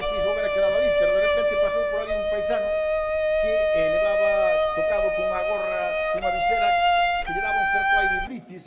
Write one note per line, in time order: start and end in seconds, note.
0.00 2.07 D5
2.07 6.21 D#5
6.21 7.24 F5
7.26 8.27 G5